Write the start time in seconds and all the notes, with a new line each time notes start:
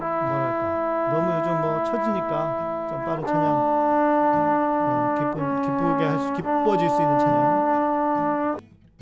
0.00 E4
3.25 D4
5.36 C#4
6.43 D4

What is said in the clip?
뭐랄까. 너무 요즘 뭐 처지니까 좀 빠른 찬양. 어, 기쁜 기쁘게 할 수, 기뻐질 수 있는 찬양.